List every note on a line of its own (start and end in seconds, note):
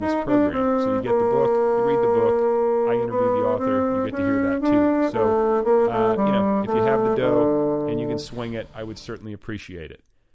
0.00 0.26 D#4
0.26 0.52 D4
0.52 1.03 C4
1.05 3.09 A#3
3.09 3.57 B3
3.57 4.09 C4
4.11 4.60 C#4
4.60 5.12 D4
5.12 5.63 A3
5.63 5.89 A#3
5.91 6.15 A3
6.15 6.65 G3
6.65 7.17 A3
7.19 8.21 D3